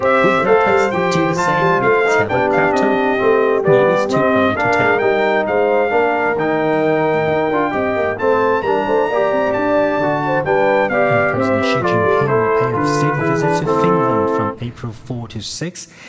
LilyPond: <<
  \new Staff \with { instrumentName = "trumpet" } { \time 4/4 \tempo 4 = 132 e''4 f''4 g''4 a''4 | f''4 g''8 f''8 dis''2 | d''4 dis''4 f''4 g''4 | f''2 g''2~ |
g''2 a''4 ais''4~ | ais''4 a''2 g''4 | f''4 e''4 d''4 c''4 | b'2 a'2 | }
  \new Staff \with { instrumentName = "horn" } { \time 4/4 c''1~ | c''4 g'2.~ | g'2 ais'2 | c''4 ais'2.~ |
ais'4 dis''4 c''4 ais'8 c''8 | d''2~ d''8 c''8 b'4 | d''4 c''8 b'8 a'2~ | a'4 gis'4 e'2 | }
  \new Staff \with { instrumentName = "trombone" } { \time 4/4 g'4 a'4 g'4 f'4~ | f'8 dis'8 d'2 c'4 | b4 c'4 d'4 dis'4~ | dis'4 d'4 dis'2~ |
dis'8 f'8 g'4 c'4 d'4 | g'2 fis'4 d'4 | g'2 f'4 e'4 | f'4 e'8 d'8 c'2 | }
  \new Staff \with { instrumentName = "tuba" } { \time 4/4 c'4 a8 g8 f8 e8 f8 g8 | a4 b4 c'4 a4 | g4 c'4 ais8 gis8 g4 | gis4 ais4 dis2 |
dis'8 d'8 c'8 ais8 a4 g8 a8 | ais8 c'8 d'4 d4 g4 | b4 c'4 f8 g8 a4 | d4 e4 a2 | }
>>